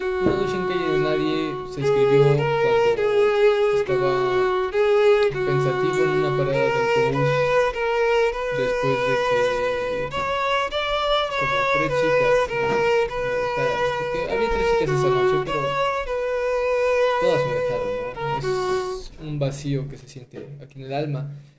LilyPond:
\new Staff \with { instrumentName = "violin" } { \time 4/4 \tempo 4 = 101 fis'2. gis'4 | ais'4 gis'4. fis'4. | gis'4 fis'2 ais'4 | b'4 ais'4 b'2~ |
b'4 cis''4 d''4 cis''4 | b'4 ais'4 b'2 | ais'4 fis'4 cis''4 b'4~ | b'2~ b'8 ais'8 fis'4 | }